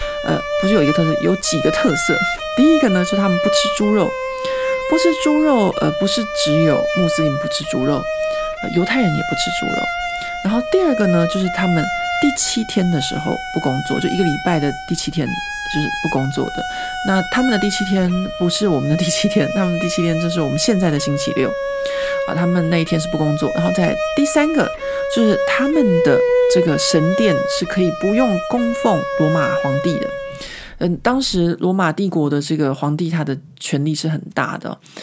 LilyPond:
\new Staff \with { instrumentName = "violin" } { \time 4/4 \tempo 4 = 63 d''4. dis''8 f''8 dis''8 d''4 | c''2 d''2 | dis''4 f''2 dis''4 | f''4 fis''2. |
gis''4 fis''2 dis''4~ | dis''2 cis''2 | dis''2 cis''4 b'4 | cis''4 dis''4 cis''2 | }